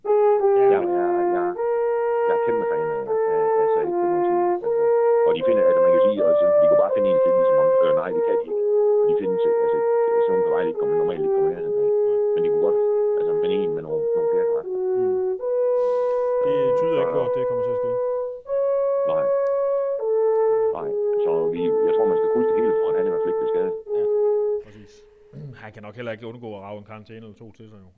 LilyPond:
\new Staff \with { instrumentName = "horn" } { \time 4/4 \tempo 4 = 78 gis'8 g'8 f'4 ais'2 | a'4 f'4 ais'4 c''4 | d''4 c''4. ais'8 gis'4 | ais'2 gis'8 g'8 gis'4~ |
gis'2 ais'4 fis'4 | b'1 | cis''2 a'4 gis'4 | a'2. gis'4 | }